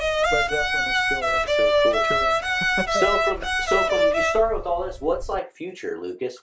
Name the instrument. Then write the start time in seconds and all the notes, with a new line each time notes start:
violin
0.00 D#5
0.24 F5
0.48 F#5
1.21 E5
1.46 D5
1.93 E5
2.42 F#5
2.87 E5
3.43 F#5
3.67 E5
3.89 D5
4.13 E5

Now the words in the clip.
Led Zeppelin was still uh, That's so cool. touring. so from so from you start with all this, what's like future, Lucas?